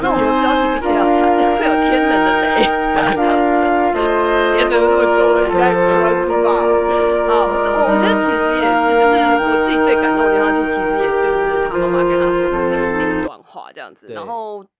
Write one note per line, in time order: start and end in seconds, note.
0.00 0.78 C4
0.00 0.80 D#4
0.00 0.80 C5
0.00 0.83 G#5
0.80 1.59 D4
0.80 1.58 F4
0.80 3.92 A#4
0.80 1.62 F5
1.58 3.14 D#4
1.58 3.17 G5
3.14 3.92 D4
3.14 7.82 F4
3.14 3.94 F5
3.93 4.71 A3
3.93 4.70 C5
3.93 4.71 D#5
4.70 5.49 A#3
4.70 5.48 A#4
4.70 5.50 D5
5.48 6.27 F3
5.48 6.26 A4
5.48 6.30 C5
6.27 7.44 A#3
6.27 12.51 A#4
6.27 7.82 D5
7.45 7.84 G#3
7.82 8.21 G3
7.82 8.99 D#4
7.82 8.60 D#5
8.21 8.60 D#3
8.60 9.38 A#3
8.60 9.37 F5
9.02 9.41 D4
9.37 11.72 D#3
9.37 10.95 D#4
9.37 11.71 G5
10.95 11.71 G4
11.71 12.49 F3
11.71 12.87 F4
11.71 13.28 C5
12.49 13.27 F2
12.49 13.28 A4
12.89 13.28 D#4